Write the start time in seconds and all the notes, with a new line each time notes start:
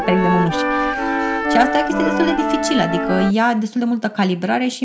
0.00 A3 F#4 C#5 A5
0.48 B3 D4 D5 G5
0.92 C#4 E4 A4
1.42 D4 F#5
1.89 G3 B4 E5
2.12 F#5
2.28 G5
2.34 A3 A4 E5
2.82 C#4
3.07 G4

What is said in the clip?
perechi de mânuși. Și asta e o chestie destul de dificilă, adică ia destul de multă calibrare și